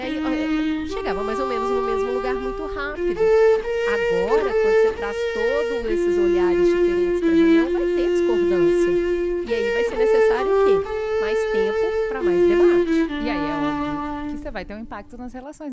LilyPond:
\new Staff \with { instrumentName = "viola" } { \time 4/4 \tempo 4 = 133 dis'2 g'2~ | g'2~ g'8 f'8 a'4 | ais'4. a'16 g'16 a'4 ais'4~ | ais'4 f'2. |
e'4 f'2.~ | f'4 ais'4 a'4 g'4 | a'2. f'4~ | f'8 e'8 d'2. | }